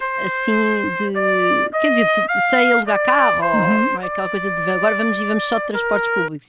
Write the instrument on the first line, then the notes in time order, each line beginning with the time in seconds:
trumpet
0.00 C5
1.14 D5
1.72 D#5
2.28 F5
2.86 D5
3.41 C5
4.02 D5
5.73 A#4